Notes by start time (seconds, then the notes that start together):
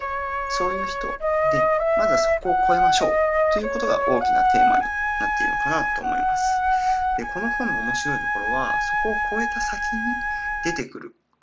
0.00 C#5
1.20 D#5
1.78 E5
2.44 F#5
2.99 D#5
3.62 C#5
4.20 F#5
4.80 G#5
6.01 F#5
7.21 G#5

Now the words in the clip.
そういう人で、まずはそこを超えましょうということが大きなテーマになっているのかなと思います。でこの本の面白いところは、そこを超えた先に出てくる